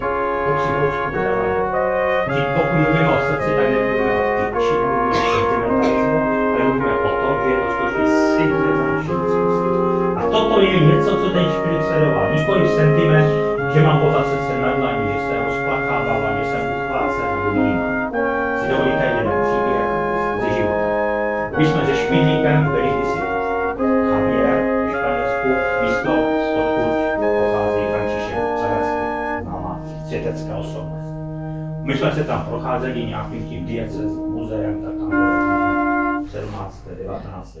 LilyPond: <<
  \new Staff \with { instrumentName = "trumpet" } { \time 4/4 \tempo 4 = 53 cis''4. dis''8 f''4 dis''4 | cis''4 c''4 ais'2 | gis'4 cis''4 dis''2 | f''1 |
g''4 gis''2 fis''4 | f''4 dis''4 f''4 g''4 | gis''2 g''2~ | g''2. f''4 | }
  \new Staff \with { instrumentName = "horn" } { \time 4/4 gis'4 ais'8 c''8 cis''4 c''4 | ais'4. gis'4 g'16 f'16 g'4 | gis'8 g'8 f'4 ais'4 gis'4~ | gis'1 |
cis''2 c''4 ais'4 | gis'8 ais'8 c''4 cis''8 c''8 ais'4 | c''4 ais'2.~ | ais'1 | }
  \new Staff \with { instrumentName = "trombone" } { \time 4/4 f'4 fis'4 gis'4. fis'8 | f'4 dis'4 f'4 dis'8 cis'8 | c'4 cis'2 c'4 | cis'2. f'8 dis'8 |
cis'8 dis'8 f'4 dis'4 cis'8 dis'8 | f'8 fis'8 gis'2 dis'4~ | dis'4 d'4 dis'2~ | dis'2. f'4 | }
  \new Staff \with { instrumentName = "tuba" } { \time 4/4 cis'4 fis4 cis4 gis4 | ais4 c'4 cis'4 dis'8 dis8 | f4 ais8 gis8 fis4 gis4 | cis2. cis'8 c'8 |
ais4 gis2 ais8 c'8 | cis'4 c'4 cis'4 dis'4 | gis4 ais4 dis2~ | dis2 dis'4 d'4 | }
>>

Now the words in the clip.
A Bůh si ho uspovedává bere. Čili pokud mluvíme o srdci, tak nemluvíme o kyči, nemluvíme o sentimentalismu, ale mluvíme o tom, že je to skutečně syntéza naší lidskosti. A toto je něco, co ten špilik sledoval. Nikoli sentiment, že mám pořád srdce na dlaní, že se rozplakávám, že jsem uchvácen a dojímám. Si dovolíte jeden příběh ze života. My jsme se Špidlíkem byli kdysi Javier ve Španělsku, místo, odkud pochází František Xaversky známá světecká osobnost. My jsme se tam procházeli nějakým tím diecezním muzeem, tak tam bylo různé 17. 19.